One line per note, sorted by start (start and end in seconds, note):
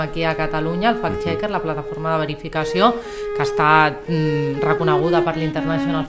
0.00 2.51 G#4
2.52 3.02 A#4
3.02 4.03 G#4
4.06 4.54 A#4
4.54 4.79 G#4
4.79 5.02 F#4
5.02 5.27 F4
5.31 5.54 D#4
5.54 6.05 C#4